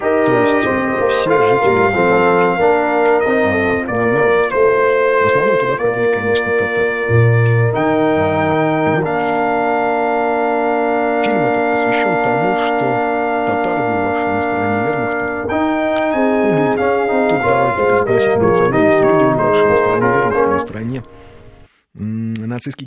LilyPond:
<<
  \new Staff \with { instrumentName = "trumpet" } { \time 4/4 \tempo 4 = 93 dis''2 f''2~ | f''4 dis''4 d''4 c''4~ | c''4 d''2. | g''2 f''2~ |
f''1~ | f''1 | g''4 gis''4 f''2 | dis''8 cis''8 dis''8 cis''8 c''4 ais'8 c''16 cis''16 | }
  \new Staff \with { instrumentName = "horn" } { \time 4/4 ais'4 c''4. ais'8 a'4 | ais'4. a'8 ais'4 c''4~ | c''4 ais'2.~ | ais'1~ |
ais'1~ | ais'1~ | ais'4 gis'2 cis''8 c''8 | ais'8 gis'8 g'4 gis'2 | }
  \new Staff \with { instrumentName = "trombone" } { \time 4/4 g'2 f'4 c'4 | d'4 dis'8 f'2~ f'8~ | f'1 | dis'2 d'2~ |
d'1~ | d'1 | dis'2 cis'8 dis'8 f'4 | ais4 dis'2 f'8 cis'8 | }
  \new Staff \with { instrumentName = "tuba" } { \time 4/4 dis'8 d'8 c'8 ais8 a8 g8 f4 | ais4 c'4 ais4 a4~ | a4 ais2 ais,4 | dis2 ais2~ |
ais1~ | ais1 | dis'4 c'4 cis'8 c'8 ais8 gis8 | g8 f8 dis4 gis8 ais8 cis'8 ais8 | }
>>